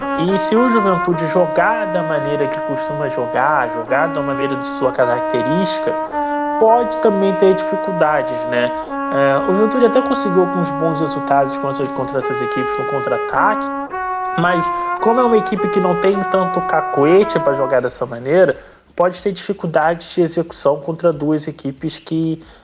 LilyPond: \new Staff \with { instrumentName = "trombone" } { \time 4/4 \tempo 4 = 108 cis'8 dis'8 f'4 dis'2~ | dis'2. cis'4~ | cis'4 dis'2 d'4 | dis'1 |
cis'1~ | cis'2 gis'2 | cis'4 fis'4 f'4 fis'4 | gis'4 fis'2 e'4 | }